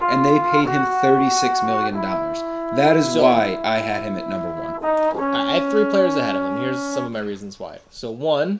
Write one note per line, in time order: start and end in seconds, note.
0.00 0.65 F4
0.65 1.93 F#4
1.93 4.82 E4
4.82 5.14 D#4
5.18 7.11 C#4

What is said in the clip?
And they paid him $36 million. That is So- why I had him at number one. I I have three players ahead of him. Here's some of my reasons why. So one,